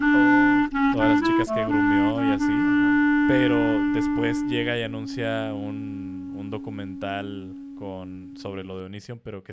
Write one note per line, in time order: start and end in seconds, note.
0.00 0.69 D4
0.71 0.95 C#4
0.97 1.20 D4
1.20 1.44 E4
1.46 1.68 A3
1.68 2.13 D4
2.13 2.37 C#4
2.37 4.75 D4
4.75 8.79 C#4